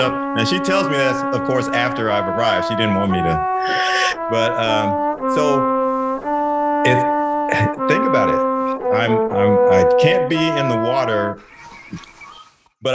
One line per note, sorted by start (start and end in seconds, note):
0.00 2.07 C#4
2.08 3.09 E4
3.09 4.12 F#4
4.13 4.65 E4
4.65 5.17 D4
5.17 6.21 C4
6.21 7.76 D4
7.76 8.79 C4
8.81 9.04 B3
9.04 9.30 A3
9.32 10.33 B3
10.33 11.37 E4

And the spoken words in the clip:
up?" Now she tells me that's of course after I've arrived. She didn't want me to, but um, so if think about it, I'm I'm I can't be in the water, but